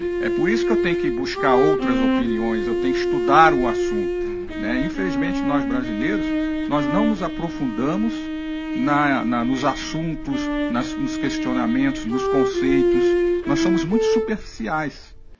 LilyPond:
\new Staff \with { instrumentName = "viola" } { \time 4/4 \tempo 4 = 134 f'2. g'4 | c'4 f'2.~ | f'2 dis'4 cis'4~ | cis'4 dis'2 d'4 |
dis'1~ | dis'2. d'4 | dis'2. g'4 | f'2 e'4 a'4 | }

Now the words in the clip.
É por isso que eu tenho que buscar outras opiniões, eu tenho que estudar o assunto. Né? Infelizmente, nós brasileiros, nós não nos aprofundamos na, na- nos assuntos, nas- nos questionamentos, nos conceitos. Nós somos muito superficiais.